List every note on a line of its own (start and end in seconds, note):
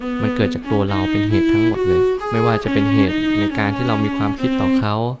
0.00 0.63 B3
0.64 0.86 C#4
0.89 1.30 D#4
1.30 1.74 E4
1.74 2.17 F#4
2.20 2.64 G#4
2.64 3.07 C#4
3.07 3.49 D#4
3.49 4.37 C#4
4.38 4.81 C4